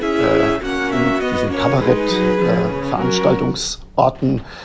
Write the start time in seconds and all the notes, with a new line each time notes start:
0.00 C#4 E4 G#4 E5
0.60 A#3 C#4 F#4 F#5
0.92 E5
1.20 B3 D#5
1.47 A#3 C#4 C#5
1.79 G#3 D#4 G#4 B4
2.10 F#3
2.37 F3 C#4
2.68 C#3
2.94 F#3 F#4 A#4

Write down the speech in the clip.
äh, in diesen Kabarett-Veranstaltungsorten, äh,